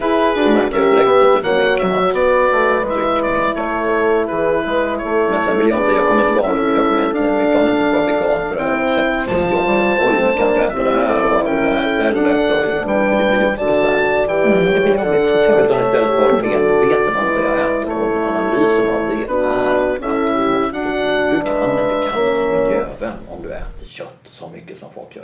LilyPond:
<<
  \new Staff \with { instrumentName = "oboe" } { \time 4/4 \tempo 4 = 84 b'4 e''4 fis''8 e''8 d''4 | e''8 d''8 cis''4 b'4 cis''4 | d''4 e''4 f''2 | g''4 a''2 e''8 d''8 |
g''4 fis''4 g''4 a''4 | g''4 fis''4 e''4 d''4~ | d''4 cis''2 b'4 | e''4 fis''4 e''2 | }
  \new Staff \with { instrumentName = "horn" } { \time 4/4 gis'4 ais'8 b'8 cis''4 b'4~ | b'4 a'4 gis'8 b'8 a'4 | gis'4 a'2. | c''2. g'8 a'8 |
ais'8 a'4. b'4 d''4~ | d''8 cis''8 d''4 cis''4 a'4 | b'4 a'2 fis'4 | a'8 g'8 fis'4 b'4 cis''4 | }
  \new Staff \with { instrumentName = "horn" } { \time 4/4 e'8 fis'8 g'4 fis'2 | e'1 | d'4 e'4 d'2 | e'4 f'4 c'8 d'8 e'4~ |
e'4 d'2 fis'4 | g'4 a'4. g'8 fis'4 | e'2. d'4 | e'4 d'2 cis'4 | }
  \new Staff \with { instrumentName = "bassoon" } { \time 4/4 e'8 d'8 cis'8 b8 ais8 fis8 b8 a8 | gis4 a4 e8 gis8 a4 | b4 cis'4 d'2 | c'4 f8 g8 a8 ais8 c'4 |
cis'4 d'4 g4 d4 | e4 d4 a4 d4 | gis4 a2 b4 | cis'4 d'4 gis4 ais4 | }
>>